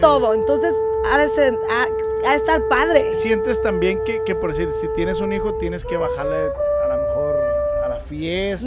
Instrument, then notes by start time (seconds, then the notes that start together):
horn
0.00 A4
5.84 B4
6.18 C#5
6.57 D5